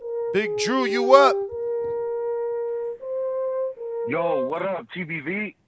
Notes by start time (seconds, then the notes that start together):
0.00 A#4
0.37 G#4
0.74 G4
1.48 A#4
2.99 C5
3.76 A#4
4.13 C5